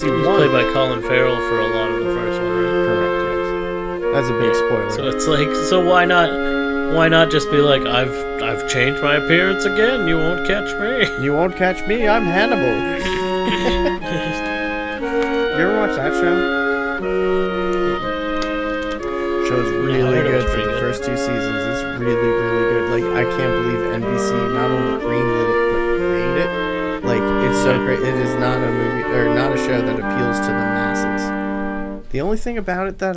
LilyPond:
<<
  \new Staff \with { instrumentName = "oboe" } { \time 4/4 \tempo 4 = 60 c''4 cis''4 c''2 | cis''4 dis''4 f''4 dis''4 | f''2.~ f''8 fis''8 | gis''4 ais''4 gis''4 fis''4 |
f''4 dis''2 cis''4 | dis''4 f''4 cis''4 c''4 | dis''4 d''4 c''4 ais'4 | a'2 g'2 | }
  \new Staff \with { instrumentName = "clarinet" } { \time 4/4 g'8 a'8 ais'4. a'4. | ais'4 gis'2.~ | gis'1 | cis''2 c''4 ais'4 |
gis'4 ais'4 c''4 gis'4 | c''4 cis''4 ais'4 a'4 | g'4 f'8 ais'4 a'8 g'4~ | g'4 fis'4 d'2 | }
  \new Staff \with { instrumentName = "viola" } { \time 4/4 e'4 f'2.~ | f'4 dis'4 cis'4. c'8 | cis'2.~ cis'8 dis'8 | f'4 fis'8 f'8 dis'4 cis'8 dis'8 |
f'8 gis'8 fis'8 f'8 dis'4 f'4 | gis'2 f'2 | ais8 c'8 d'16 dis'16 f'4 dis'8 d'4 | dis'4 d'8 c'8 ais2 | }
  \new Staff \with { instrumentName = "bassoon" } { \time 4/4 c'4 ais4 f2 | ais4 c'4 cis'4 gis4 | cis1 | cis'4 fis4 gis4 ais8 c'8 |
cis'4 fis4 gis4 cis4 | gis4 cis'4 ais4 f4 | g8 a8 ais4 f4 g4 | c4 d4 g2 | }
>>